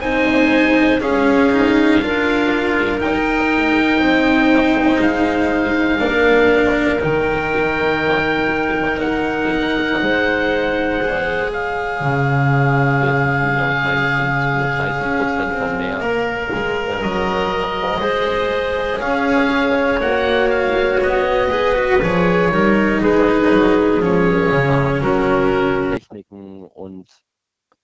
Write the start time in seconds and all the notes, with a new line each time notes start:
0.00 C4 D#4 C5 G#5
1.00 C#4 G#4 F5
1.51 D#4
2.01 D4 F4 A#4
2.98 D#4 G5
3.98 C4 C5
4.99 G#3 F5
5.98 A#3 D4 A#4
6.99 D#3 D#4 G5
9.00 F#5
10.01 G#3 C5
11.01 G#4
11.50 C#5 F5
12.00 C#3
15.00 C#4
15.51 C4
16.00 A#3 A#4
16.54 G#3
17.01 F#3 D#5
17.99 G#3 G#4 C5
18.99 C#4 C#5 F5
20.00 A#3 F#4 F#5
20.50 F5
21.00 B3 D#5
21.49 G#4 B4
21.74 F#4
22.02 F3 G#4 C#5
22.51 G3 D#4 A#4
23.01 G#3 G#4 B4
23.52 F#3
24.00 F3 C#4 C#5
24.51 C#3
25.00 F#3 F#4 A#4